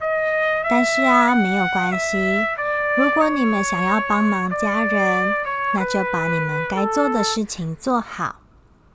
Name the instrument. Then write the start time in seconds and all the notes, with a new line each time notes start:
trumpet
0.00 D#5
0.63 E5
1.28 F#5
1.92 E5
2.57 D5
3.20 C#5
4.50 D5
5.45 C#5
5.79 B4
6.75 A4